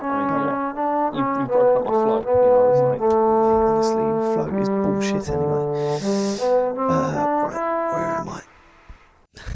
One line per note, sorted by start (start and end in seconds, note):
0.00 0.74 C#4
0.74 1.12 D4
1.15 1.47 C#4
1.47 1.84 B3
1.86 2.22 A3
2.22 2.97 B3
2.97 4.47 A3
4.50 5.24 G3
5.24 5.99 D3
5.99 6.37 G3
6.37 6.74 B3
6.74 7.12 C4
7.13 7.50 D4
7.51 8.26 E4